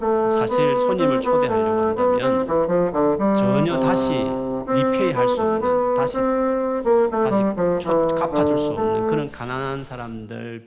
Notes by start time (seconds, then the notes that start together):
0.00 A3
0.48 B3
0.98 C4
1.23 B3
1.47 A3
1.95 B3
2.21 C4
2.47 E3
2.67 F3
2.92 D3
3.18 G3
3.68 C3
4.66 C4
5.13 B3
5.36 A3
5.60 B3
6.13 C4
6.84 A#3
7.11 A3
7.29 G3
7.56 F3
7.84 E3
8.30 D3
8.75 A3